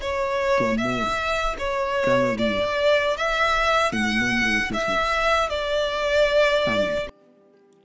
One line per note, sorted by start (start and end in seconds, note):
0.00 0.77 C#5
0.77 1.56 E5
1.58 2.37 C#5
2.38 3.17 D5
3.17 3.92 E5
3.92 4.71 F#5
4.73 5.49 E5
5.49 7.07 D5